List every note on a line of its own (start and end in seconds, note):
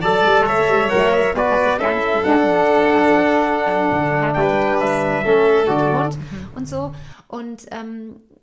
0.00 0.24 F#3
0.00 0.90 A4
0.00 0.44 D5
0.00 0.45 A5
0.25 0.46 G3
0.46 0.68 A3
0.46 1.34 C#5
0.46 0.89 E5
0.68 0.90 G3
0.89 1.34 F#3
0.89 1.34 A#4
0.89 1.11 F#5
1.12 1.34 E5
1.34 1.78 B3
1.34 1.80 F#4
1.34 1.78 B4
1.34 1.78 D5
1.78 2.22 C#4
1.78 2.25 E4
1.78 4.34 A4
1.78 2.23 E5
2.23 3.91 D4
2.23 5.24 D4
2.23 4.33 F#5
3.91 4.36 D3
4.33 5.24 G3
4.33 5.23 B4
4.33 4.77 G5
4.79 5.68 E5
5.23 5.67 A3
5.23 5.66 C#4
5.23 6.12 A4
5.66 6.12 D3
5.66 6.11 F#4
5.66 6.13 D5